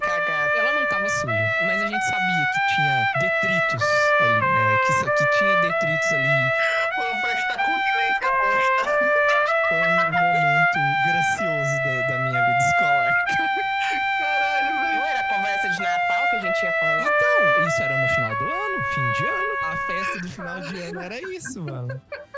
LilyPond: \new Staff \with { instrumentName = "trumpet" } { \time 4/4 \tempo 4 = 95 d''2 e''4 fis''4 | g''4 e''4 d''4 c''4 | d''4 e''2 fis''4 | g''4 c''4 d''4 e''4 |
f''4 g''4 e''4. f''8~ | f''4 g''2.~ | g''4 f''4 e''4 d''4 | e''4 cis''2. | }